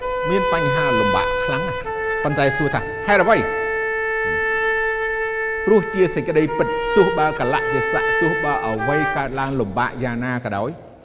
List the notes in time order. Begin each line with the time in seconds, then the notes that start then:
0.00 B4
1.84 A4
2.28 G#4
2.77 A4
6.47 A#4
7.41 A4
8.77 G4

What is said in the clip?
មានបញ្ហាលំបាកខ្លាំងណាស់ប៉ុន្តែសួរថាហេតុអ្វីព្រោះជាសេចក្តីពិតទោះបើកលៈទេសៈទោះបើអ្វីកើតឡើងលំបាកយ៉ាងណាក៏ដោយ